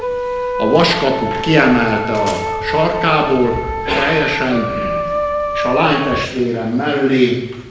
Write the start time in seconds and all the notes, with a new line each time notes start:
0.00 B4
0.90 A4
4.49 D5
5.82 C#5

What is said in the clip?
a vaskaput kiemelte a sarkából teljesen, és a lánytestvérem mellé